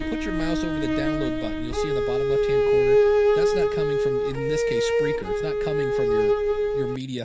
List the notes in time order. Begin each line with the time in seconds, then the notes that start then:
0.00 D#4
1.72 G#4
4.34 A#4
5.24 G#4